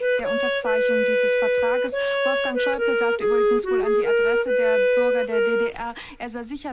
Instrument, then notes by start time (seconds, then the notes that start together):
clarinet
0.00 B4
0.23 C#5
0.63 B4
1.92 C#5
2.54 B4
2.77 A#4
3.18 G#4
3.63 F#4
3.82 G#4
4.03 A#4
4.45 B4
5.29 A#4